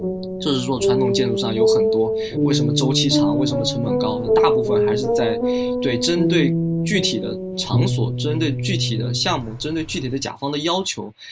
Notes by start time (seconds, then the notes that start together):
0.00 F#3
0.79 G3
1.55 A3
2.33 D3
3.10 D4
3.49 C#4
3.87 B3
4.26 A3
4.64 G#3
5.03 A#3
5.40 B3
6.15 E3
6.92 F#3
7.71 B2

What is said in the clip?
就是说，传统建筑上有很多为什么周期长，为什么成本高？那大部分还是在对针对具体的场所、针对具体的项目、针对具体的甲方的要求，